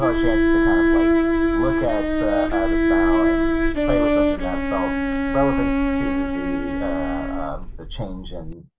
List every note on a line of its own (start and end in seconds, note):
0.00 1.87 E4
1.87 2.50 D#4
2.51 3.75 E4
3.75 4.37 D4
4.39 7.52 C#4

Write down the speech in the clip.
our chance to kind of like look at the style and play with something that felt relevant to the uh, um, the change in